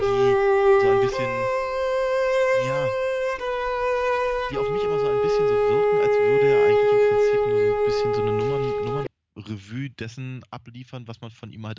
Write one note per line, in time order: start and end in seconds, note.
0.00 1.12 G4
1.12 3.39 C5
3.39 4.52 B4
4.52 9.05 G#4